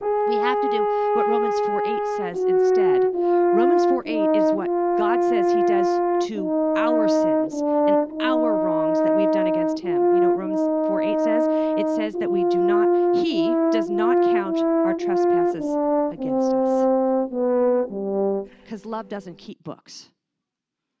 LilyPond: \new Staff \with { instrumentName = "horn" } { \time 4/4 \tempo 4 = 104 gis'1 | fis'4. f'4. dis'4 | f'2. dis'4~ | dis'4 d'4 dis'2~ |
dis'4 f'4 dis'2~ | dis'4 f'2 e'4 | f'4 e'4 f'4 d'4 | c'2 b4 g4 | }